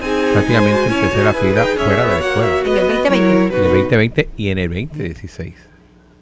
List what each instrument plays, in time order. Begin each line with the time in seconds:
0.00 cello C4, viola D#4, violin G#4 G#5
0.48 cello G#3, violin C5
0.69 viola F#4
0.88 cello C#4, viola E4, violin C#5
1.10 cello D#4, viola F#4
1.32 cello E4, viola G#4, violin B4
1.55 cello D#4, violin G5
1.76 cello C#4, violin C#5 E5
1.99 cello B3
2.19 cello A#3, viola F#4, violin F#5
2.42 violin E5
2.64 cello B3, violin B4 D#5
3.07 cello F#3, viola E4, violin A#4 C#5
3.50 cello B2, viola D#4, violin F#4 B4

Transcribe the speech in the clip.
prácticamente empecé la fila fuera de la escuela. ¿En el 2020? En el 2020 y en el 2016.